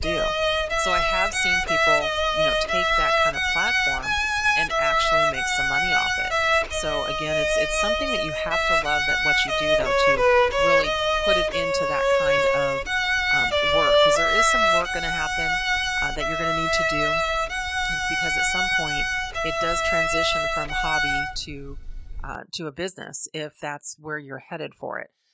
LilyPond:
\new Staff \with { instrumentName = "violin" } { \time 4/4 \tempo 4 = 90 dis''4 e''4 fis''8 e''8 dis''4 | e''4 fis''4 gis''4 e''4 | fis''4. e''8 dis''2~ | dis''8. e''8 fis''4 dis''8 cis''8 b'8 cis''16~ |
cis''16 dis''4 cis''2 fis''8.~ | fis''16 d''4 e''4 fis''4.~ fis''16~ | fis''16 e''2 fis''4.~ fis''16~ | fis''4 e''2 fis''4 | }